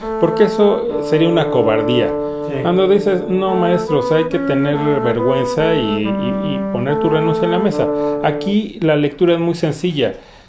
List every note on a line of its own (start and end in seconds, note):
0.00 0.83 A3
0.88 3.45 D3
3.45 3.86 A3
3.86 4.29 B3
4.29 4.72 C#4
4.72 5.15 A3
5.16 5.56 B3
5.56 5.99 A3
6.03 6.86 G3
6.86 7.69 A3
7.69 8.54 D3